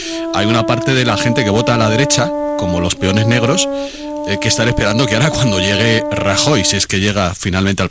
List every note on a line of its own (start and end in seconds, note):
0.00 0.96 E4
0.96 2.92 D4
2.92 3.90 C#4
3.92 6.87 D4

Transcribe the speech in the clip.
hay una parte de la gente que vota a la derecha, como los peones negros, eh, que están esperando que ahora cuando llegue Rajoy, si es que llega finalmente al